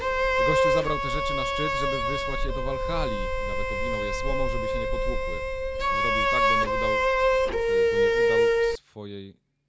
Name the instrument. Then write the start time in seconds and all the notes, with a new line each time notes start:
viola
0.00 C5
0.84 C#5
2.48 C5
5.81 C#5
6.66 C5
7.52 A#4